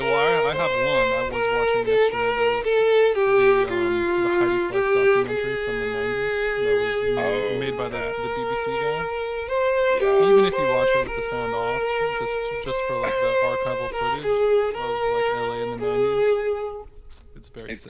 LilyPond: \new Staff \with { instrumentName = "violin" } { \time 4/4 \tempo 4 = 114 ais'4 c''4. ais'4 a'8 | ais'4 a'4 g'4 f'4~ | f'4 g'4 gis'2~ | gis'2. ais'4~ |
ais'2 c''4 g'4 | c''4 ais'2. | c''2~ c''8 ais'8 gis'4 | ais'2 gis'2 | }